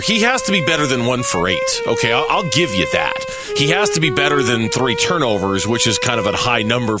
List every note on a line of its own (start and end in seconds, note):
0.00 1.15 C5
1.15 1.44 C#5
1.45 1.73 C5
1.73 2.29 A#4
2.29 3.45 C5
3.46 4.02 G#4
4.02 4.60 F#4
4.61 5.19 A#4
5.21 6.94 B4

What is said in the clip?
He has to be better than one for eight. Okay, I'll, I'll give you that. He has to be better than three turnovers, which is kind of a high number